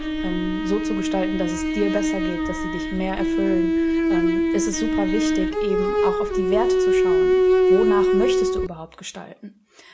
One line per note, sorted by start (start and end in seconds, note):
0.00 3.16 D#4
3.17 4.72 E4
4.72 5.51 D#4
5.52 6.30 G#4
6.30 8.67 F#4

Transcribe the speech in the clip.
ähm, so zu gestalten, dass es dir besser geht, dass sie dich mehr erfüllen, ähm, ist es super wichtig, eben auch auf die Werte zu schauen. Wonach möchtest du überhaupt gestalten?